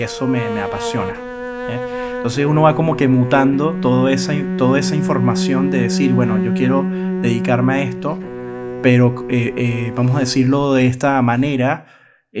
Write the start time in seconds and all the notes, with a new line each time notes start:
0.00 A#3
1.16 B3
2.36 B2
3.51 F#3
8.23 B2